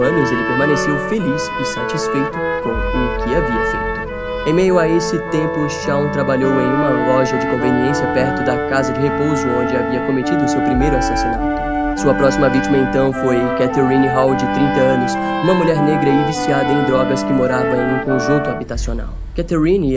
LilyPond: <<
  \new Staff \with { instrumentName = "flute" } { \time 4/4 \tempo 4 = 103 cis''4 d''4 b'4 cis''4 | b'4 cis''2 b'4 | cis''2. d''4 | e''4 fis''2 e''4~ |
e''4. fis''4 g''4 fis''8~ | fis''8 g''2 e''4 fis''8~ | fis''8 g''2 a''8 g''4 | fis''4 e''2 d''4 | }
  \new Staff \with { instrumentName = "oboe" } { \time 4/4 a'2 b'4. a'8 | gis'8 b'4 a'4. b'4 | a'1~ | a'1~ |
a'1~ | a'8 b'2 g'4 a'8~ | a'8 b'4. c''4 b'4~ | b'2 a'8 g'8 fis'4 | }
  \new Staff \with { instrumentName = "clarinet" } { \time 4/4 e'4 fis'4 e'2~ | e'1~ | e'2. d'4~ | d'8 cis'8 d'2~ d'8 cis'8~ |
cis'4. d'4 e'4 d'8~ | d'2~ d'8 c'4.~ | c'8 d'4 e'2~ e'8 | d'2 cis'4 a4 | }
  \new Staff \with { instrumentName = "bassoon" } { \time 4/4 a4 fis4 gis4 a4 | e8 gis8 a2 gis4 | a4 e4 g4 fis8 d8 | a4 d8 e8 fis8 d8 a4~ |
a4. d'4 cis'4 d'8~ | d'8 g2 c'8 b8 a8~ | a8 g2 fis8 g8 a8 | b8 a8 g4 a4 d4 | }
>>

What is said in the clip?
anos ele permaneceu feliz e satisfeito com o que havia feito. Em meio a esse tempo, Shawn trabalhou em uma loja de conveniência perto da casa de repouso onde havia cometido seu primeiro assassinato. Sua próxima vítima então foi Catherine Hall, de 30 anos, uma mulher negra e viciada em drogas que morava em um conjunto habitacional. Catherine